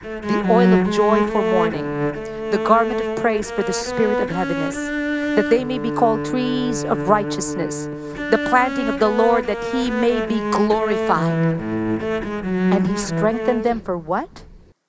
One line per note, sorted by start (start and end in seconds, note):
0.03 0.23 A3
0.23 0.44 G#3
0.44 0.85 F#3
0.85 1.28 G#3
1.28 1.71 A3
1.73 2.14 D3
2.14 3.43 A3
3.43 3.85 A#3
3.85 4.28 B3
4.31 4.73 C#4
4.73 5.58 D4
5.58 8.15 D3
8.16 8.57 D4
8.57 8.99 C#4
9.01 9.43 B3
9.43 9.86 A#3
9.87 10.08 B3
10.08 10.28 A3
10.28 10.71 G#3
10.73 11.15 A3
11.15 11.58 E3
11.58 12.00 A2
12.00 12.21 A3
12.24 12.43 G#3
12.43 12.86 F#3
12.86 13.07 G#3
13.08 13.28 E3
13.28 13.71 A3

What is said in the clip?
the oil of joy for mourning, the garment of praise for the spirit of heaviness, that they may be called trees of righteousness, the planting of the Lord, that he may be glorified. And he strengthened them for what?